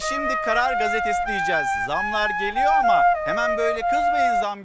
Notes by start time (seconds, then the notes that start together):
0.00 D#5
0.62 F5
1.25 G5
1.89 G#5
2.54 G5
2.83 F5
3.14 D#5
3.80 F5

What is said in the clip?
şimdi Karar Gazetesi diyeceğiz. Zamlar geliyor ama hemen böyle kızmayın zam